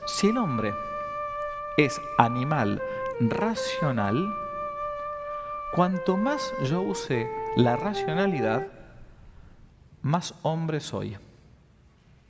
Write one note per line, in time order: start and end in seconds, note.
0.00 2.76 D5
2.77 3.13 C5
3.13 3.52 A#4
3.55 3.94 C5
3.95 5.92 D5
5.92 6.68 C5
6.68 7.08 A#4
7.10 7.89 A4
7.91 8.70 G4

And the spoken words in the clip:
Si el hombre es animal racional, cuanto más yo use la racionalidad, más hombre soy.